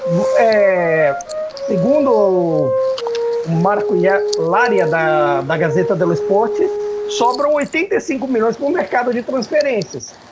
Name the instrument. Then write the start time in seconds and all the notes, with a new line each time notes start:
horn
0.00 C5
0.52 C#5
0.77 D#5
0.98 F5
1.26 D#5
1.51 C#5
2.48 C5
2.98 A#4
3.52 G#4
4.47 A#4
4.96 F4
5.47 A#4
5.95 G#4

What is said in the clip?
é, segundo o Marco Lária da, da Gazeta dello Sport, sobram 85 milhões para o mercado de transferências.